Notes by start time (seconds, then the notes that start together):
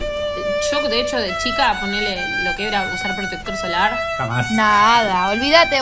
0.00 D5
1.27 E5
1.72 F#5
2.15 G5
2.57 F#5
3.45 E5
4.30 F#5
5.14 G5